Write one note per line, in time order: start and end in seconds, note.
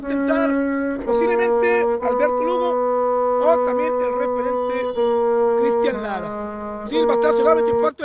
0.00 0.98 C#4
1.06 1.99 A#3
1.99 4.94 B3
4.94 5.92 A#3
5.92 6.90 G#3
6.91 7.90 A#3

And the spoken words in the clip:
intentar posiblemente Alberto Lugo o también el referente Cristian Lara. Silbatazo, el árbitro, impacto